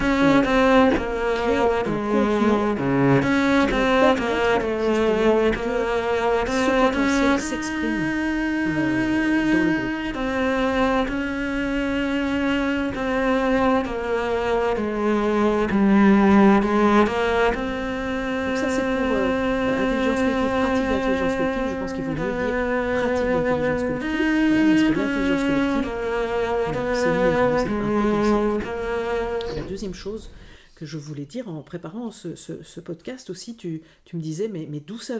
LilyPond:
\new Staff \with { instrumentName = "cello" } { \time 4/4 \tempo 4 = 65 cis'8 c'8 ais4 gis4 cis8 cis'8 | c'8 ais8 a4 ais4 c'8 cis'8 | dis'2. c'4 | cis'2 c'4 ais4 |
gis4 g4 gis8 ais8 c'4~ | c'1 | b2 dis'4 cis'4 | ais4 b4 gis4 ais4 | }